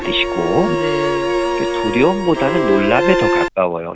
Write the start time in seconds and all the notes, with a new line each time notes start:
0.00 A#3 F4 C#5 A#5
2.33 E4 G4 C5
2.92 F4 A5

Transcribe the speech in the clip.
뜻이고. 네. 두려움보다는 놀람에 더 가까워요.